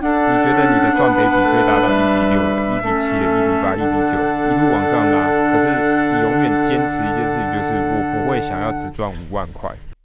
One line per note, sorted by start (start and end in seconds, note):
0.00 2.81 D4
0.00 0.48 D4
0.00 0.95 A4
0.00 1.88 F#5
0.49 0.93 C#4
0.93 1.40 B3
0.93 2.82 B4
1.43 1.86 A3
1.86 2.79 G3
1.86 3.75 E5
2.82 3.74 A3
2.82 3.76 C#4
2.82 8.93 A4
3.74 8.90 D3
3.74 8.93 D4
3.74 8.93 F#5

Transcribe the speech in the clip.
你觉得你的赚赔比可以拉到一比六了，一比七了，一比八，一比九，一路往上拉。可是你永远坚持一件事情，就是我不会想要只赚五万块，